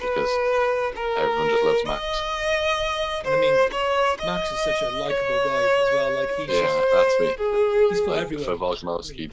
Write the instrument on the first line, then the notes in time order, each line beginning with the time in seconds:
violin
0.00 B4
0.95 A#4
1.85 D#5
3.23 C5
3.71 C#5
4.19 D#5
5.09 C#5
6.47 C5
7.36 G#4